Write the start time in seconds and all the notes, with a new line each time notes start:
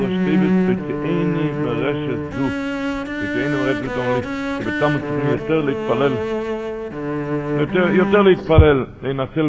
0.00 F#3
0.77 D3
2.31 C#4
3.06 D4
3.86 B3
4.23 C#4
4.64 D4
5.00 D3
5.38 A3
6.91 D3
7.68 G3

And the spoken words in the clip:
ראש טייבס תתאיני מרשת זו. תתאיני מרשת זו תאמר לי כי בתמוז צריכים יותר להתפלל יותר, יותר להתפלל להינצל